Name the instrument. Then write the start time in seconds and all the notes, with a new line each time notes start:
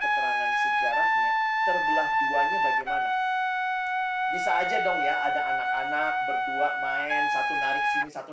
trumpet
0.00 G#5
0.92 A5
2.86 F#5
7.08 G#5